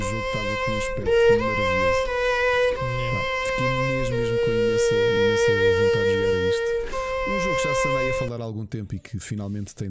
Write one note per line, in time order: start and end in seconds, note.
0.00 1.03 C5
1.05 1.39 A#4
1.39 2.06 C5
2.06 2.75 B4
2.76 4.11 C5
4.11 6.87 A#4
6.92 8.29 C5